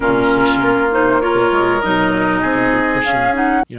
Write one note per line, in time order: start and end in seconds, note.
0.00 0.60 A#2
0.00 0.90 C#4
0.00 1.22 F4
0.00 0.90 A#4
0.61 1.51 A#3
0.90 1.20 D#4
0.90 1.21 C5
1.20 1.81 F4
1.20 2.41 A#4
1.20 1.81 C#5
1.51 1.82 G#3
1.81 2.43 F#3
1.81 3.03 D#4
1.81 3.02 D#5
2.41 3.03 C4
2.41 3.62 G#4
3.04 3.63 C#4
3.04 3.33 C#4
3.04 3.34 F5
3.33 3.63 D#4
3.33 3.63 F#5